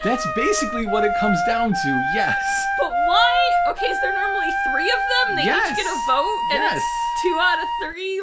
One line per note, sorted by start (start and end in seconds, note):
0.00 0.83 D#5
0.85 1.69 F5
1.70 2.89 G5
2.89 3.72 F5
3.77 5.60 G5
5.60 5.81 G#5
5.83 7.91 A#5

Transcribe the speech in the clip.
that's basically what it comes down to. Yes. But why? Okay, is there normally three of them? They Yes. each get a vote, and Yes. it's two out of three.